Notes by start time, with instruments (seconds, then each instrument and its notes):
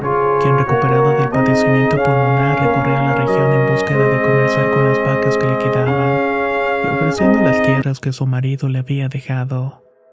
0.00 tuba C#3, trombone F4, horn G#4, trumpet C#5
0.66 tuba A#3, trombone F#4, horn A#4
1.31 tuba C4, trombone D#4, horn G#4, trumpet D#5
1.93 tuba C#4, trombone C#4, trumpet F5
2.62 tuba A#3, horn A#4
3.26 tuba F#3, trumpet D#5
3.91 tuba G#3, trombone C4, horn G#4
5.85 tuba C#4, trombone C#4, trumpet F5
7.17 tuba C4, trombone D#4, trumpet D#5